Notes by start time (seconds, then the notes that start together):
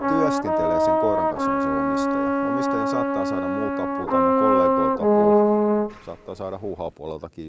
0.00 C#4
0.44 D#4
1.34 C#4
4.10 C4
4.99 G#3